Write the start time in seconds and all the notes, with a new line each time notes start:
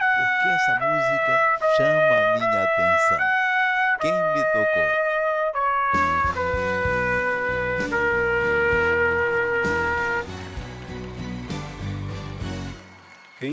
0.00 F#5
0.80 E5
1.60 D#5
2.40 E5
3.18 F#5
3.99 D#5
5.53 C#5
6.35 B4
7.91 A#4